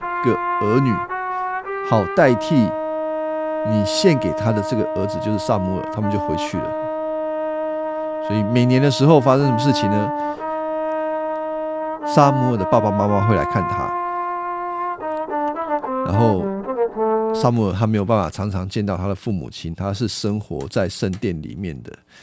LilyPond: \new Staff \with { instrumentName = "trombone" } { \time 4/4 \tempo 4 = 110 f'2 fis'4 g'4 | dis'1~ | dis'2. d'4 | dis'1~ |
dis'4~ dis'16 d'4.~ d'16 dis'4~ | dis'2 d'4 dis'4 | f'2.~ f'8 dis'8 | d'8 e'16 d'16 c'8 d'8 g8 c'16 ais16 a4 | }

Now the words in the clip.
个儿女，好代替。”你献给他的这个儿子就是萨姆尔，他们就回去了。所以每年的时候发生什么事情呢？萨姆尔的爸爸妈妈会来看他，然后萨姆尔他没有办法常常见到他的父母亲，他是生活在圣殿里面的。